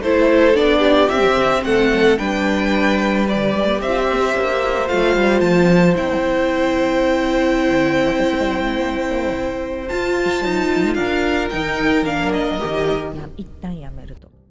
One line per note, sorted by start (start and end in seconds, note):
0.00 0.54 A3
0.00 0.54 E4
0.00 0.79 A4
0.00 0.56 C5
0.54 1.08 B3
0.54 1.08 D4
0.54 1.09 D5
0.79 1.60 G4
1.09 2.17 C4
1.09 1.63 C4
1.09 1.63 E5
1.63 2.17 A3
1.63 2.19 A4
1.63 2.18 F#5
2.18 3.80 G3
2.18 3.27 D4
2.18 3.81 B4
2.18 3.26 G5
3.28 4.87 G4
3.28 3.81 D5
3.80 4.34 C4
3.80 10.95 C5
3.80 4.88 E5
4.36 4.89 A#3
4.87 5.15 A3
4.87 5.95 F4
4.87 5.40 F5
5.15 5.41 G3
5.40 5.95 F3
5.40 5.94 A5
5.95 9.89 C4
5.95 9.87 E4
5.95 9.88 G5
9.88 11.51 F4
9.88 10.43 F4
9.88 10.94 A5
10.43 10.95 D#4
10.94 11.49 D4
10.94 13.12 A#4
10.94 11.48 F5
11.50 12.05 D#4
11.50 12.04 D#4
11.50 12.04 G5
12.04 12.58 A#3
12.04 12.59 D4
12.04 12.32 F5
12.33 13.14 D#5
12.59 13.18 D#3
12.59 13.13 G4